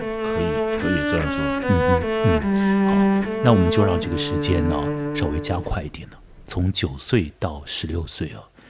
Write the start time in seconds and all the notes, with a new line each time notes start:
0.00 A3
0.81 D4
1.23 C#4
1.62 B3
2.01 A3
2.42 G3
3.24 A3
4.02 D3